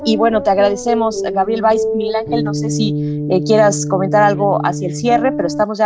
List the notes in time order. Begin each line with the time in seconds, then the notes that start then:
0.00 D4
0.31 C#4
0.57 B3
0.85 A3
1.12 G3
1.69 A3
2.26 D3
5.07 D4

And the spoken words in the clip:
Y bueno, te agradecemos, Gabriel Weiss. Miguel Ángel, no sé si eh, quieras comentar algo hacia el cierre, pero estamos ya